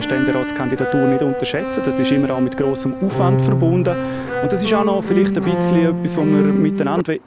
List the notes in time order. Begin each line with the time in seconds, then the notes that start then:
0.00 D4
0.77 B3
1.54 C4
3.11 C3
3.87 C4
4.27 B3
4.64 A3
5.05 G3
5.45 F3
6.19 G3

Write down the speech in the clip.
Ständeratskandidatur nicht unterschätzen. Das ist immer auch mit großem Aufwand verbunden. Und das ist auch noch vielleicht ein bisschen etwas, was wir miteinander